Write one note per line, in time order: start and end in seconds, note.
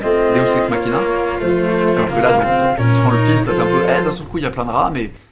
0.00 0.69 A3
0.00 0.70 C4
0.00 2.76 F4
0.00 0.69 D#5
0.69 1.37 A#3
0.69 1.39 A#3
0.69 1.40 C#5
1.39 2.09 F3
1.39 2.07 A3
1.39 2.10 C5
2.07 2.78 C#3
2.07 2.42 A#3
2.07 2.77 F5
2.42 2.77 C4
2.76 3.47 A#2
2.76 3.10 C#4
2.76 3.45 A#4
2.76 3.46 C#5
3.10 3.45 D#4
3.46 4.17 F3
3.46 4.16 F4
3.46 4.15 A4
3.46 4.16 C5